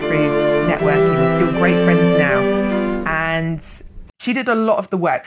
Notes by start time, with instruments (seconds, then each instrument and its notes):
0.00 cello D3, viola A3, violin F4 D5
0.78 cello E3, viola G3, violin G4 E5
1.15 viola C4
1.53 cello F3, violin A4 D5
2.27 cello G3, violin G4
2.33 viola B3
2.70 violin F4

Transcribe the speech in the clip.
through networking. We're still great friends now. And she did a lot of the work.